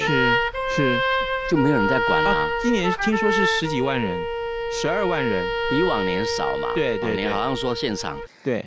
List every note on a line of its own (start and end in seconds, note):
0.00 0.51 A#4
0.53 1.54 C5
1.54 2.83 A#4
2.83 2.96 A4
2.98 3.11 G4
3.11 3.63 A4
3.63 8.27 A#4